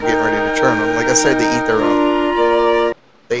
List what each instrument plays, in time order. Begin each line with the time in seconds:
0.00 bassoon D#3, clarinet D#4, violin A#4, flute G5
1.21 bassoon D#4
1.76 bassoon D4, clarinet F4, flute A#5
2.36 bassoon A#3, violin D5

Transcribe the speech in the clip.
getting ready to turn on. Like I said, they eat their own. They